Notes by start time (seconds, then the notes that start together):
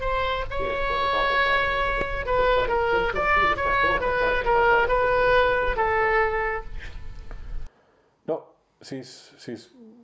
0.00 C5
0.50 C#5
2.26 B4
2.68 A#4
3.15 D5
3.56 C#5
4.00 B4
4.44 A#4
4.88 B4
5.76 A4